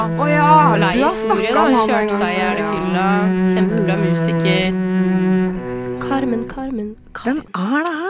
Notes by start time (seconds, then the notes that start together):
0.00 E3
0.94 A3
1.84 G#3
2.79 F#3
3.69 E3
4.63 F#3
5.56 B2